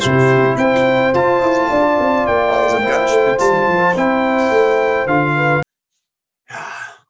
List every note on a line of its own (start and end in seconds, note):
0.00 0.56 C3
0.00 1.13 E4
0.00 0.56 G4
0.00 0.56 C5
0.56 1.12 C4
0.56 1.69 C5
0.56 1.14 G5
1.13 1.41 F4
1.13 2.82 F4
1.13 2.26 A5
1.41 1.69 E4
1.69 1.98 D4
1.69 2.81 D5
1.99 2.27 C4
2.26 3.09 A#3
2.26 3.38 G5
2.81 3.37 E4
2.81 5.34 C5
3.09 3.37 A3
3.37 3.67 G3
3.37 3.93 F4
3.37 3.95 A5
3.67 3.95 F3
3.95 4.50 C4
3.95 5.07 E4
3.95 5.07 G5
4.50 5.06 A3
5.06 5.62 D3
5.06 5.63 F4
5.06 5.63 F5
5.35 5.63 B4